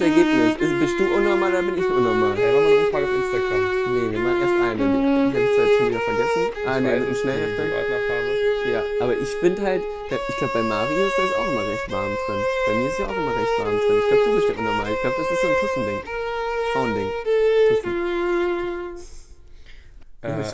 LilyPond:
\new Staff \with { instrumentName = "violin" } { \time 4/4 \tempo 4 = 101 dis'4 f'2 fis'4 | gis'4 fis'2 f'4 | cis'4 gis'4 ais'4 gis'4~ | gis'1~ |
gis'4 cis''2. | c''2 ais'4 gis'4~ | gis'8 ais'8 c''2 ais'4~ | ais'4 a'4 f'2 | }